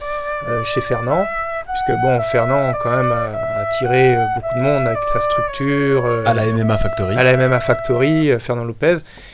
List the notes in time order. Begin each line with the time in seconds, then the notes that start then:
0.00 D5
1.08 E5
1.66 F#5
2.17 E5
2.72 D5
3.32 E5
3.83 F#5
4.42 E5
4.94 D5
5.47 C#5
6.59 E5